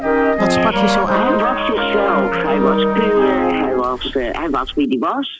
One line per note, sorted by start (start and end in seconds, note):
0.00 0.37 D#3
0.00 0.35 C#4
0.00 0.36 G4
0.00 0.70 D#5
0.35 0.72 F3
0.35 0.70 C4
0.35 0.71 G#4
0.71 1.06 G3
0.71 1.06 A#3
0.71 1.05 A#4
0.71 1.06 C#5
1.05 1.75 G#3
1.05 2.09 G#3
1.05 1.75 D#4
1.05 1.41 C5
1.42 1.74 C#5
1.74 2.44 C#3
1.74 2.43 F4
1.74 3.13 A#4
2.09 2.27 G3
2.30 2.46 F3
2.43 3.14 D#3
2.43 3.13 G3
2.43 3.83 D#4
3.13 3.84 G#2
3.13 3.83 C4
3.13 3.85 G#4